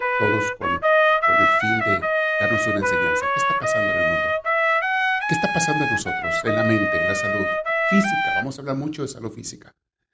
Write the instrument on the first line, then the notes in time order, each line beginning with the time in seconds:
trumpet
0.00 B4
0.61 C#5
0.82 D#5
1.21 E5
1.60 F#5
1.80 E5
2.01 D#5
2.81 B4
3.21 C#5
3.61 D#5
4.44 E5
4.81 F#5
5.20 G#5
6.05 F#5
6.23 E5
6.46 D#5
7.64 E5
8.03 G5